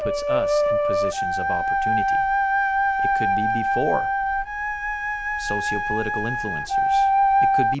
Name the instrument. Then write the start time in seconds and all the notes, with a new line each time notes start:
flute
0.00 D5
1.11 G5
4.44 G#5
6.68 G5